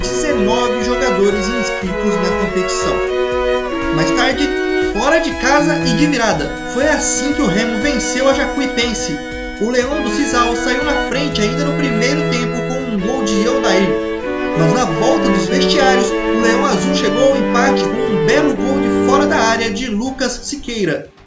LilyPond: <<
  \new Staff \with { instrumentName = "violin" } { \time 4/4 \tempo 4 = 97 dis''4. e''8 fis''4 e''4~ | e''4 dis''4 cis''4 fis''4 | gis''2 fis''2~ | fis''1 |
gis''4 fis''4 e''2~ | e''4 cis''2 b'4 | cis''4 d''4 cis''4 d''4 | b'4 a'4 g'2 | }
  \new Staff \with { instrumentName = "violin" } { \time 4/4 b'2 cis''4 b'4 | cis''4 b'4 ais'4 b'4~ | b'1~ | b'1~ |
b'1~ | b'4 a'2 fis'8 gis'8 | a'1~ | a'8 g'4 fis'8 d'2 | }
  \new Staff \with { instrumentName = "viola" } { \time 4/4 fis'2. gis'4 | fis'2 e'4 fis'4 | e'2 dis'2~ | dis'1 |
e'4. dis'8 gis'2~ | gis'4 e'2 d'4 | e'4 fis'4 e'4 d'4~ | d'4.~ d'16 c'16 ais2 | }
  \new Staff \with { instrumentName = "cello" } { \time 4/4 b,4 b4 ais4 gis4 | ais4 b4 cis'4 dis'4 | e'4 e4 b2~ | b1 |
gis8 a8 b4 e2~ | e4 a2 b4 | a8 g8 fis8 g8 a8 g8 fis8 d8 | g4 d4 g,2 | }
>>